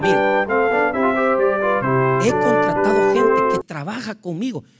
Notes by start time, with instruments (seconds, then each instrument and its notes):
0.00 tuba G3, trombone D4, horn B4, trumpet G5
0.46 tuba A3, trombone C4, horn A4, trumpet F5
0.70 tuba B3, trombone D4
0.93 tuba C4, trombone E4, horn G4, trumpet E5
1.02 trombone F4
1.14 trombone G4, horn C5
1.37 tuba G3, trumpet D5
1.61 trombone F4, horn B4
1.81 tuba C3, trombone E4, horn G4, trumpet C5
2.26 tuba F#3, trombone D4, horn A4, trumpet D5
2.73 tuba G3, horn G4, trumpet B4
3.15 tuba A3, trombone C4, trumpet C5
3.41 horn F#4